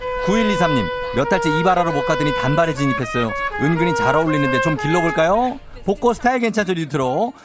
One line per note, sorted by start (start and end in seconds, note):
0.00 1.23 B4
1.23 1.73 A#4
1.75 2.75 B4
2.75 3.01 C#5
3.01 3.26 D#5
3.28 3.51 C#5
3.51 3.75 G#4
3.75 4.25 A#4
4.26 4.76 C5
4.76 5.27 G#4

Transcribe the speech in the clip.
9123님, 몇 달째 이발하러 못 가더니 단발에 진입했어요. 은근히 잘 어울리는데 좀 길러볼까요? 복고 스타일 괜찮죠, 리트로.